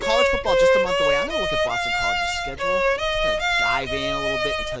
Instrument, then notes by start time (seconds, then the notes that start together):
violin
0.01 C#5
0.45 C5
0.85 C#5
1.29 D#5
1.69 F5
2.58 C#5
2.97 D#5
3.39 F5
3.85 D#5